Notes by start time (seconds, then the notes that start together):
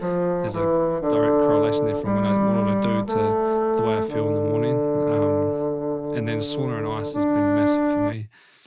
0.00 F3
0.52 E3
1.00 D3
2.04 G3
3.06 A3
4.07 D3
7.12 D4